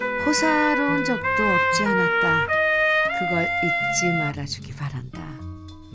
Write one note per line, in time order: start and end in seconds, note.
0.00 1.23 B4
1.23 1.85 C5
1.85 2.47 A#4
2.48 3.09 D#5
3.09 4.32 F5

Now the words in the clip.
호사로운 적도 없지 않았다. 그걸 잊지 말아주기 바란다.